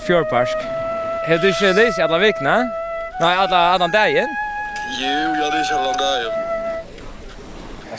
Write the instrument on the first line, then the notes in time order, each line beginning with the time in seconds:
flute
0.00 D#5
0.61 E5
3.11 F#5
3.76 G#5
4.99 F#5
6.22 E5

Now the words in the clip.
Fjordpark. Har du inte läst alla veckorna? Nej, alla alla dagen. Jo, jag det alla dagen. Vad